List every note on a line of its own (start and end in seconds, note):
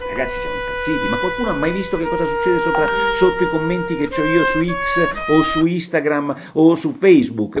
0.00 2.03 B4
2.03 4.10 A#4
4.11 4.62 C5
4.67 5.14 C#5
5.14 5.64 D#5